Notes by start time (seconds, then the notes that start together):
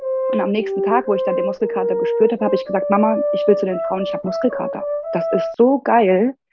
0.00 C5
0.55 G4
1.03 C5
1.60 A#4
2.39 C5
2.65 D5
3.70 E5
3.97 D5
4.24 E5
4.49 C#5
4.78 D5
5.03 E5